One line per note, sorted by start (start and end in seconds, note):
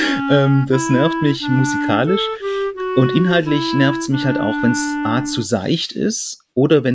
0.00 0.68 C#4
0.68 1.37 E4
1.39 2.03 D4
2.03 2.37 A4
2.40 2.73 G4
2.73 3.42 F#4
3.42 4.09 E4
4.09 5.45 D4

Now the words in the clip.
Ähm, das nervt mich musikalisch. Und inhaltlich nervt es mich halt auch, wenn es A zu seicht ist oder wenn